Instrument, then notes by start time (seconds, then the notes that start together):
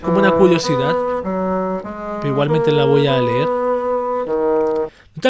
bassoon
0.02 E3
0.61 B3
1.23 F#3
1.83 G#3
2.47 A#3
3.05 B3
4.26 D#3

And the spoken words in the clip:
como una curiosidad. Pero igualmente la voy a leer. Esta